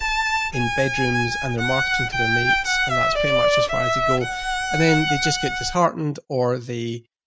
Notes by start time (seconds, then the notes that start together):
0.00 A5
0.53 G#5
1.57 F#5
2.12 G5
2.64 F#5
2.89 E5
3.15 D5
3.68 E5
4.20 F#5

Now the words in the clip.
in bedrooms and they're marketing to their mates, and that's pretty much as far as they go. And then they just get disheartened, or they,